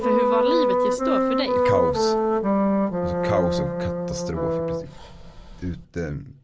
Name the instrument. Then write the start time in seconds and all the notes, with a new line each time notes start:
bassoon
0.00 B3
0.97 C4
1.45 B3
1.93 A3
2.41 G3
2.90 F3
4.32 E3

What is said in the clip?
för hur var livet just då för dig? Kaos. Alltså kaos och katastrof i princip. Ute